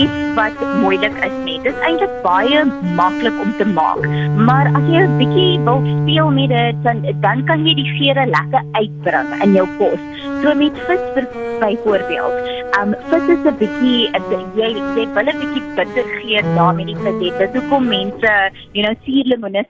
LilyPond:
\new Staff \with { instrumentName = "double bass" } { \time 4/4 \tempo 4 = 106 d'4 cis'4 c'4 b4 | cis'4 d'2 d4~ | d1~ | d1 |
d'2 cis'4 b4 | ais4 b2 cis'4 | d'4 fis4 cis'4 d'4 | gis4 e4 a8 b8 d'8 b8 | }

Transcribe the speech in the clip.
iets wat moeilik is nie. Dit is eintlik baie maklik om te maak. Maar as jy 'n bietjie wil speel met dit, dan dan kan jy die geure lekker uitbring in jou kos. So met vis vir byvoorbeeld. Um vis is 'n bietjie jy jy wil 'n bietjie bitter geur daarmee die vis hê. Dis hoekom mense, you know, suurlemoene